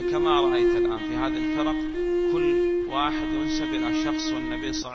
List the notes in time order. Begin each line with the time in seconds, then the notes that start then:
0.00 F4
0.95 D#4
1.94 F4
2.89 D#4